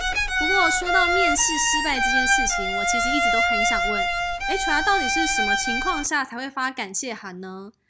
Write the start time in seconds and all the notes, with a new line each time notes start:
0.00 F#5
0.15 G#5
0.27 F#5
0.85 F5
1.37 A#5
1.94 G5
2.49 F5
4.39 G5